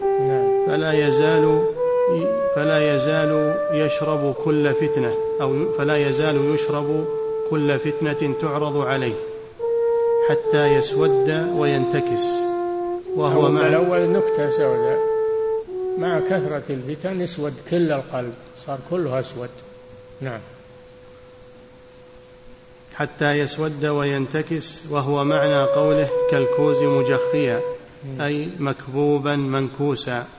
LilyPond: \new Staff \with { instrumentName = "horn" } { \time 4/4 \tempo 4 = 69 g'4 a'4 b'8 cis''8 d''4~ | d''4 a'2.~ | a'2. ais'4 | a'8 g'8 f'2 fis'4 |
a'2 fis'4 b'4~ | b'1~ | b'1~ | b'4 cis''4 b'2 | }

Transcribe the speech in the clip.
نعم. فلا يزال فلا يزال يشرب كل فتنة أو فلا يزال يشرب كل فتنة تعرض عليه حتى يسود وينتكس. وهو مع الأول نكتة سوداء. مع كثرة الفتن يسود كل القلب صار كله أسود. نعم. حتى يسود وينتكس وهو معنى قوله كالكوز مجخيا أي مكبوبا منكوسا.